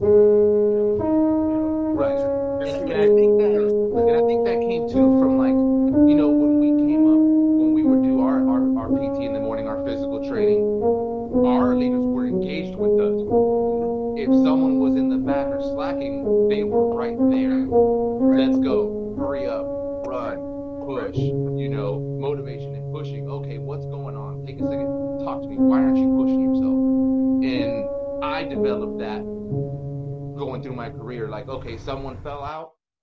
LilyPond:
\new Staff \with { instrumentName = "tuba" } { \time 4/4 \tempo 4 = 61 gis4 dis'4 cis'4 gis4 | ais4 c'4 d'4 dis'4 | c'4 cis'4. gis8 ais8 b8~ | b8 fis8 gis8 ais4 c'4 cis'8~ |
cis'8 gis8 ais8 c'8 ais8 c'8 gis8 cis'8~ | cis'4. cis2~ cis8~ | cis4 cis'4 c'2 | cis'4 gis4 cis2 | }